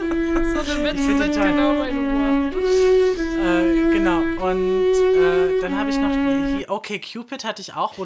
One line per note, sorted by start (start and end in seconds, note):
0.00 0.63 E4
0.66 0.95 D4
0.95 1.25 C#4
1.25 1.88 D4
1.88 2.51 C#4
2.51 3.15 F#4
3.16 4.39 E4
4.39 5.65 F#4
5.67 6.61 C#4